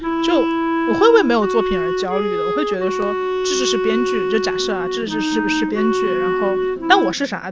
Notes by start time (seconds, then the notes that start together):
0.00 E4
1.38 F#4
2.06 G#4
2.77 F#4
5.06 D#4
5.72 F#4
6.77 E4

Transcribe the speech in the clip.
就。我会为没有作品而焦虑的，我会觉得说，这只是编剧，就假设啊，这是是不是编剧？然后，但我是啥？